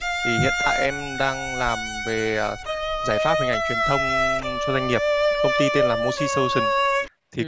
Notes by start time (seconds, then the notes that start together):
0.00 F5
0.88 F#5
2.65 D#5
3.53 E5
4.42 D5
6.16 C#5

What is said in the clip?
Thì hiện tại em đang làm về uh, giải pháp hình ảnh truyền thông cho doanh nghiệp. Công ty tên là Mosi Solution. Thì ừ.